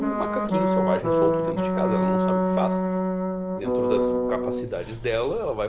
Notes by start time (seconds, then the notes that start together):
0.00 G#3
0.49 F#3
1.02 E3
1.54 F#3
3.62 B2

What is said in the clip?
um macaquinho selvagem solto dentro de casa, ela não sabe o que faz. Dentro das capacidades dela, ela vai